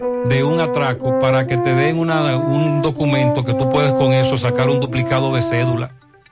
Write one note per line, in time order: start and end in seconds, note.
0.00 0.98 B3
0.99 1.45 C4
1.45 1.94 F4
1.96 2.93 E4
2.95 3.41 D4
3.41 4.38 C4
4.38 4.86 B3
4.86 5.83 E4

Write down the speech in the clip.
de un atraco para que te den un documento que tú puedes con eso sacar un duplicado de cédula.